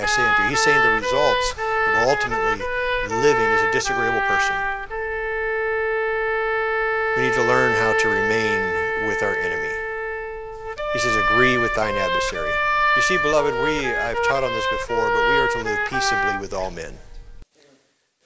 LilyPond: \new Staff \with { instrumentName = "oboe" } { \time 4/4 \tempo 4 = 117 gis'4 a'4 b'4 a'4 | gis'8 a'8 b'4 a'4. g'8~ | g'4. a'2~ a'8~ | a'1~ |
a'1~ | a'4 d''2 c''4 | d''2 ais'4 gis'8 ais'8 | c''4 ais'4. gis'8 g'4 | }